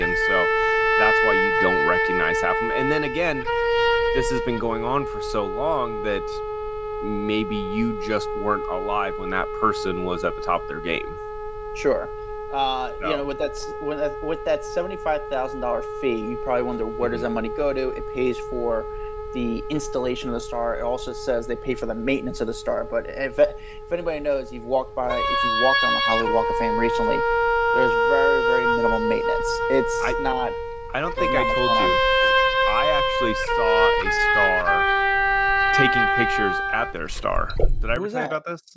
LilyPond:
\new Staff \with { instrumentName = "oboe" } { \time 4/4 \tempo 4 = 52 a'2. ais'4 | gis'1~ | gis'1~ | gis'1~ |
gis'1~ | gis'4.~ gis'16 cis''4 ais'4~ ais'16~ | ais'2. c''4~ | c''4 ais'8 gis'8 g'2 | }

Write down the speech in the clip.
And so that's why you don't recognize half of them. And then again, this has been going on for so long that maybe you just weren't alive when that person was at the top of their game. Sure. Uh. You know, with that when that, with that seventy five thousand dollar fee, you probably wonder where does Mhm. that money go to? It pays for the installation of the star. It also says they pay for the maintenance of the star. But if if anybody knows, you've walked by, if you've walked on the Hollywood Walk of Fame recently, there's very very minimal maintenance. It's I- not. I don't There's think I told you. I actually saw a star taking pictures at their star. Did I Who ever tell you about this?